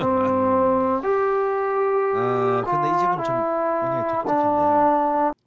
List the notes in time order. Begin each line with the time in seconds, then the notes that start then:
0.00 C4
1.02 G4
2.65 F4
3.17 E4
4.26 D4